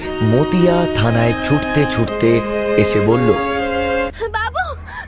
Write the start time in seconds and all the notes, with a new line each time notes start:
0.00 D#4 F#4 D#5 A#5
1.04 C4 D#4 G#5
2.06 G#3 G#4 C5 D#5
3.08 C#4 C#5 F5
3.59 C5